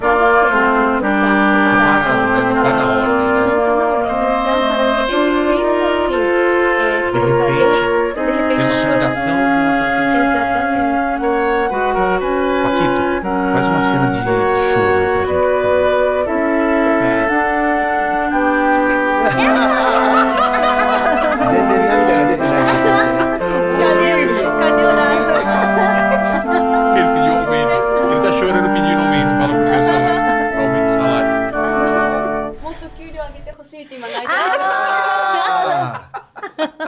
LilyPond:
<<
  \new Staff \with { instrumentName = "flute" } { \time 4/4 \tempo 4 = 59 d''8 c''8 ais'4 c''4 d''4 | dis''4 d''4 c''4 cis''4 | dis''4 f''2 fis''4 | gis''4 fis''2 d''4 |
e''4 fis''4 g''4 e''4~ | e''4 f''4 e''4 c''4 | d''4 e''4 f''4 d''4 | g''4 f''4 e''4 d''4 | }
  \new Staff \with { instrumentName = "oboe" } { \time 4/4 f'4 g'4. f'4. | c''4. ais'8 a'4 ais'4 | gis'2. cis''8 b'16 ais'16 | b'4 ais'4 cis''4 b'4 |
a'2 g'4. a'8 | b'4 a'4 g'4 a'4 | f'4 g'4 f'2 | ais'4 a'4. g'8 fis'4 | }
  \new Staff \with { instrumentName = "clarinet" } { \time 4/4 ais8 c'8 d'4 c'4. ais8~ | ais8 a8 f'2. | dis'4 cis'2~ cis'8 fis'8~ | fis'8 f'8 cis'4 fis'2 |
e'4 d'2 c'4 | b4 c'8 d'8 e'4 f'4 | a4 ais4 c'4 ais8 c'8 | d'2 cis'4 a4 | }
  \new Staff \with { instrumentName = "bassoon" } { \time 4/4 ais8 a8 g4 a4 ais4 | c'4 d'8 dis'8 f'4 ais4 | c'4 cis'2 ais8 gis16 fis16 | cis'4 fis4 ais4 b4 |
cis'4 d'4 b4 c'4 | gis4 a8 b8 c'4 f4 | d4 g4 a4 ais4 | g4 a4 a,4 d4 | }
>>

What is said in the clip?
cada cena, assim, cortado, separado, Separado, né? Não tá separado. na ordem, né? Não tá na ordem. É. Então, para mim, é difícil, assim, é, De trocar, repente, de, de repente Tem uma cena de ação e outra tem que. Ah. Exatamente. Paquito, faz uma cena de, de choro aí pra gente, por favor. じゃあ、ちょっと泣くシーンをやってみましょう。triste, mano. 全然涙が出てないって言ってて Cadê, cadê o Rafa? Ele pediu aumento. Ele tá chorando pedindo aumento. Fala pro pessoal, aumento de salário. あのもっと給料上げてほしいって今泣いてあ